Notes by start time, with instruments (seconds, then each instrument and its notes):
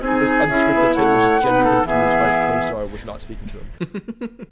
0.00 bassoon C4, clarinet D#4, oboe G#4, flute G#5
0.48 bassoon C#4, clarinet E4, flute E5
0.74 bassoon B3
0.94 bassoon A3, oboe C#5, flute F#5
1.41 bassoon B3, clarinet D#4, oboe B4
1.64 oboe A4
1.83 bassoon E3, clarinet B3, oboe G#4, flute E5